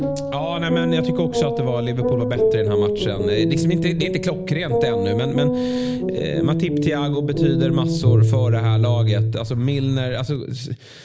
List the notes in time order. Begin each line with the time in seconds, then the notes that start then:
0.00 C#4
0.68 B3
1.32 A#3
2.00 B3
2.37 A3
2.65 G#3
2.99 F#3
3.18 G#3
3.34 E3
3.98 F#3
4.69 A#3
5.34 B3
6.00 F#3
6.33 E3
6.66 D3
7.35 E3
8.02 A2